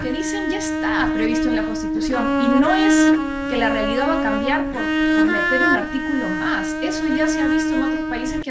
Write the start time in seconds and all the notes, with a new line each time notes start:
0.00 D#4
2.12 C#4
2.66 D#4
3.15 C#4
4.77 D#4
5.27 F4
5.78 D#4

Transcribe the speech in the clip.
que dicen ya está previsto en la Constitución y no es que la realidad va a cambiar por, por meter un artículo más. Eso ya se ha visto en otros países que